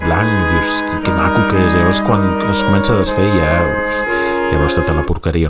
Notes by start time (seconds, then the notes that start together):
0.00 G#3 D#4 G#4 B4
1.01 G3 A#4 D#5
1.52 G#4
2.06 A#4
2.55 C#5
3.06 G#3 G#4 C5
4.05 C#3 F4 A#4
4.59 C5
4.83 C#5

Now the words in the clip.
blanc, dius que maco que és, llavors quan es comença a desfer ja, ja veus tota la porqueria